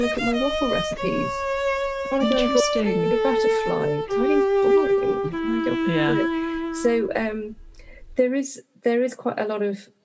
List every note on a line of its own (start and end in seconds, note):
0.00 0.16 D#5
0.18 0.33 F5
0.33 0.95 D#5
0.96 2.20 C#5
2.20 2.82 D5
2.85 4.07 A4
4.07 5.31 G4
5.31 7.18 E4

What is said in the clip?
look at my waffle recipes I want to go Interesting. go the butterfly. Tidying's boring. I don't. Yeah. So um, there is there is quite a lot of